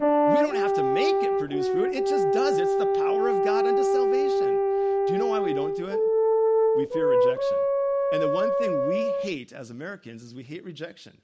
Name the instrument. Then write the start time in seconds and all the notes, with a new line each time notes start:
horn
0.00 D4
0.48 G4
1.50 F#4
1.95 G4
5.89 A4
6.90 B4
7.35 C#5